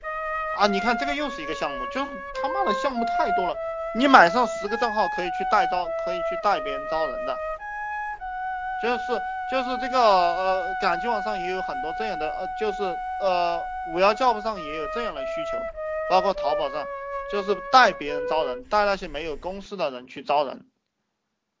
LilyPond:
\new Staff \with { instrumentName = "flute" } { \time 4/4 \tempo 4 = 103 dis''4 f''4 cis''2 | c''4 f''4 e''2 | gis''4 fis''4 e''4 dis''4~ | dis''4 gis''4 fis''2~ |
fis''1~ | fis''1~ | fis''4 dis''4 e''4 dis''4 | d''8 cis''2~ cis''8 b'4 | }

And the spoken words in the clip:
啊。你看这个又是一个项目，就是他妈的项目太多了。你买上十个账号可以去代招，可以去代别人招人的，就是就是这个呃，赶集网上也有很多这样的呃，就是呃五幺 job 上也有这样的需求，包括淘宝上就是代别人招人，带那些没有公司的人去招人，